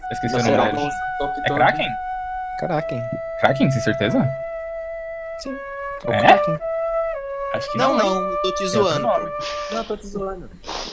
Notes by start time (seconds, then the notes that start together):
0.00 F#5
2.73 E5
5.44 C#5
6.03 D5
6.59 E5
7.14 C#5
7.66 D5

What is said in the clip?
Esqueci Nossa, o nome é dele. É. Kraken? Hein? Kraken, tem certeza? Sim. É o É? Kraken. Acho que Não, não. não, eu tô te outro zoando. Não, eu tô te zoando.